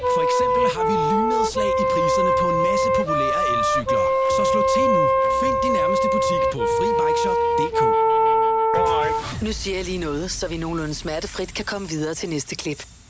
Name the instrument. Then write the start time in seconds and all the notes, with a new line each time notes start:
saxophone
0.00 B4
0.73 A4
1.54 C5
3.05 D5
3.85 C5
6.56 A#4
7.70 A4